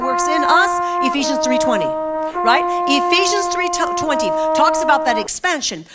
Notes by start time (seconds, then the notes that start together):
0.00 F4
1.18 D#4
2.33 F4
4.07 D#4